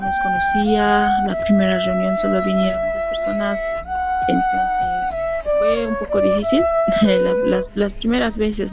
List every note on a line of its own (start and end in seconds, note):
0.00 0.64 G5
0.65 1.29 F#5
1.30 3.84 E5
3.84 5.11 F#5
5.11 5.43 E5
5.44 5.75 D5
5.75 6.07 C#5
6.08 6.40 D5
6.41 7.04 E5
7.04 7.68 B4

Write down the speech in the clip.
nos conocía, la primera reunión solo vinieron dos personas, entonces fue un poco difícil las, las, primeras veces,